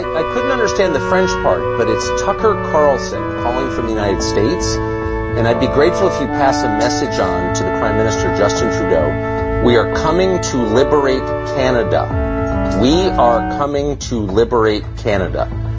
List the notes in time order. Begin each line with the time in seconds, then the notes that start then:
0.00 B3 F#4 B4 D5
0.79 F#3 A#4 C#5
1.56 B3 B4 D5
2.38 F#3 A4
3.12 G#3 E4 B4
3.93 A3 A4 C#5
5.47 F3 A3 D5
5.83 E3
6.24 D3 D4 F#5
7.03 A3 C#4 E5
10.54 D3 F#4 D5
12.08 A3 C#4 E5
12.52 G3
12.86 F#3 D#4 F#5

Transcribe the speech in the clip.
I, I couldn't understand the French part, but it's Tucker Carlson calling from the United States. And I'd be grateful if you pass a message on to the Prime Minister, Justin Trudeau. We are coming to liberate Canada. We are coming to liberate Canada.